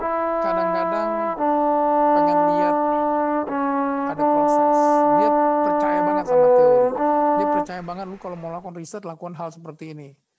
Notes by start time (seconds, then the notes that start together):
0.00 E4
1.37 D4
3.48 C#4
4.16 D4
6.24 B3
6.97 D4